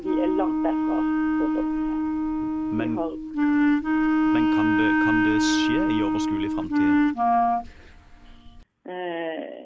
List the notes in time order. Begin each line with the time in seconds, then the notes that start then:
0.00 D#4
3.34 D4
3.81 D#4
6.68 D4
7.14 A#3